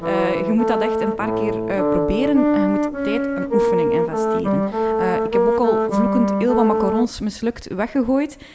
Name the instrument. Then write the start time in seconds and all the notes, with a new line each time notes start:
bassoon
0.00 E3
0.56 A3
1.18 A2
1.75 D3
2.33 D4
2.91 C#4
3.49 A#3
4.11 A3
4.43 G3
4.71 A3
5.31 A#3
5.61 A3
5.89 G3
6.46 A3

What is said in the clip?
Eh, je moet dat echt een paar keer eh, proberen en je moet tijd en oefening investeren. Eh, ik heb ook al vloekend heel wat macarons mislukt weggegooid.